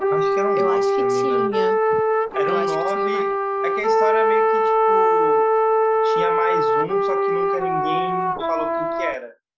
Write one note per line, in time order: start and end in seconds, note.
0.00 1.52 G4
1.52 2.28 A4
2.34 3.83 G4
3.83 6.87 A4
6.88 7.60 G4
7.60 8.36 F#4
8.39 9.14 E4